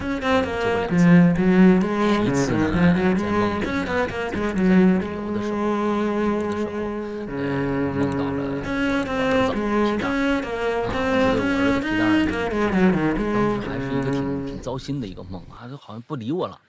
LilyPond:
\new Staff \with { instrumentName = "cello" } { \time 4/4 \tempo 4 = 132 cis'8 c'8 ais4 f4 fis4 | gis4 cis8 dis8 f8 fis8 gis4 | cis'8 b8 ais8 gis8 fis4 gis4~ | gis1 |
cis2. cis'4 | c'4 gis4 cis'4 ais4 | c'4 cis'4 dis'4 ais8 gis8 | fis8 dis8 gis4 cis2 | }